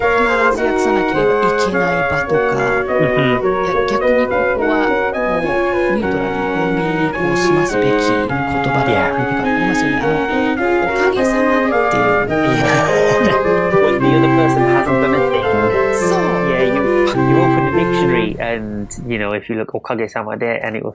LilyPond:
<<
  \new Staff \with { instrumentName = "trumpet" } { \time 4/4 \tempo 4 = 105 f''4 fis''2 f''4 | fis''8 f''8 dis''4 cis''4 dis''8 f''8 | fis''4 gis''4. fis''4.~ | fis''8 gis''4 fis''4 f''4. |
fis''8 gis''4 fis''4 f''4 dis''8~ | dis''8 f''4 g''4 dis''4 d''8~ | d''8 c''4 d''8 e''8 f''16 g''16 f''8 e''8 | d''2 c''2 | }
  \new Staff \with { instrumentName = "flute" } { \time 4/4 cis''8 c''8 ais'4 c''4 cis''4~ | cis''4. b'8 ais'8 cis''8 b'4 | ais'4 dis''8 cis''8 b'8 ais'4.~ | ais'8 cis''4 c''4 gis'4.~ |
gis'4. ais'4 gis'8 ais'8 c''8~ | c''8 d''4 dis''8 d''8 c''4. | b'8 g'4. c''2~ | c''4 b'4 g'4 a'4 | }
  \new Staff \with { instrumentName = "viola" } { \time 4/4 ais'8 gis'8 fis'4 gis'2 | fis'1~ | fis'4. f'4 cis'4. | dis'8 f'4 dis'4 cis'4.~ |
cis'8 dis'4 cis'8 dis'8 f'8 fis'8 gis'8~ | gis'4. ais'4. gis'4 | g'16 f'16 e'4 f'8 g'4 a'4~ | a'4 g'8 f'8 e'4 f'4 | }
  \new Staff \with { instrumentName = "tuba" } { \time 4/4 ais4 dis'4 gis4 cis'4 | ais4 b4 fis8 ais8 b8 cis'8 | dis'8 cis'8 b8 cis'4 fis4.~ | fis8 f8 fis8 gis4 cis4 cis'8~ |
cis'8 c'4 ais8 c'8 cis'4 c'8~ | c'8 ais8 gis8 dis4 gis8. g16 f8 | g8 c4. c'8 b8 a8 g8 | f4 g4 c4 f4 | }
>>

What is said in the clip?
必ず訳さなければいけない場とか、Mhm. いや逆にここはこうニュートラルに穏便にこう済ますべき言葉だったりとかありますよね。あのおかげさまでっていう。Yeah. when the other person hasn't done a thing, そう。Yeah, you you open a dictionary and you know if you look okage-sama there and it will